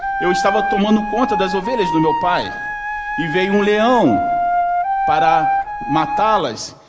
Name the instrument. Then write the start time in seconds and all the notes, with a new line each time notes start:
flute
0.00 G5
0.82 G#5
1.62 A#5
2.42 G#5
4.04 F5
4.83 G5
5.64 G#5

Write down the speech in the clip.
eu estava tomando conta das ovelhas do meu pai e veio um leão para matá-las